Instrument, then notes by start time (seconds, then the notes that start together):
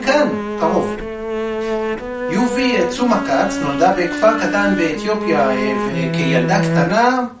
cello
0.00 G#3
1.00 A3
1.98 B3
2.96 C#4
3.92 D4
4.94 G#3
5.91 E3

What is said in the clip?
כאן, קרוב. יובי צומה כץ נולדה בכפר קטן באתיופיה וכילדה קטנה,